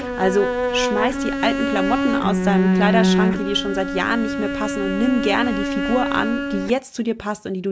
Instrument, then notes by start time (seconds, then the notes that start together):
cello
0.00 B3
1.12 C#4
2.22 F#3
3.34 C#4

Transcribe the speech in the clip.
Also schmeiß die alten Klamotten aus deinem Kleiderschrank, die dir schon seit Jahren nicht mehr passen und nimm gerne die Figur an, die jetzt zu dir passt und die du